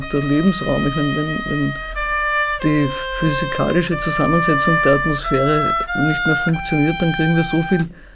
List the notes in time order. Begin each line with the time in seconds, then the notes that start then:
0.00 D#5
1.95 D5
2.59 C5
3.90 D5
5.23 E5
5.86 F5
6.52 G5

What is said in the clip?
auch der Lebensraum. Ich meine, wenn, wenn die physikalische Zusammensetzung der Atmosphäre nicht mehr funktioniert, dann kriegen wir so viel